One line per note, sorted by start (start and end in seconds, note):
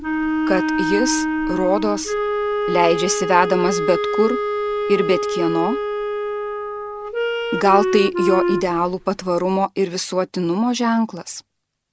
0.00 2.03 D#4
2.04 7.12 G#4
7.12 7.63 A#4
7.64 8.11 F#4
8.11 8.62 F4